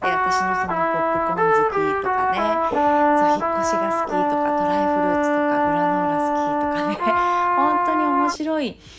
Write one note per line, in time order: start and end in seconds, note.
0.02 0.69 F#4
0.69 1.36 E4
1.36 1.70 A4
1.72 2.04 G4
2.04 2.37 F#4
2.37 2.71 E4
2.73 3.40 D4
3.40 4.08 E4
4.08 6.98 D4
6.99 8.35 F4